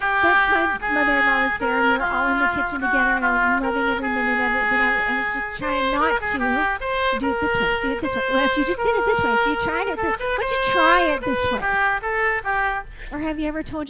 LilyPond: \new Staff \with { instrumentName = "oboe" } { \time 4/4 \tempo 4 = 150 g'2 gis'2 | ais'4 f'2 fis'4 | f'4 ais'4 gis'2~ | gis'2 c''4 ais'8 gis'8 |
g'4 c''4 ais'2 | c''2 ais'2~ | ais'4 a'8 b'8 c''2 | b'4 g'4 a'4 g'4 | }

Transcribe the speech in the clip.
But my mother-in-law was there, and we were all in the kitchen together, and I was loving every minute of it. But I, w- I was just trying not to do it this way, do it this way. Well, if you just did it this way, if you tried it this, why don't you try it this way? Or have you ever told